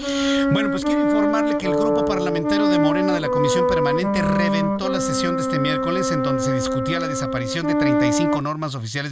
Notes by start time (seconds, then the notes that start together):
0.00 C#4
0.81 D4
1.61 D3
2.41 D4
3.21 B3
4.01 G3
4.80 C4
7.60 D4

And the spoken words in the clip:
Bueno, pues quiero informarle que el grupo parlamentario de Morena de la Comisión Permanente reventó la sesión de este miércoles en donde se discutía la desaparición de 35 normas oficiales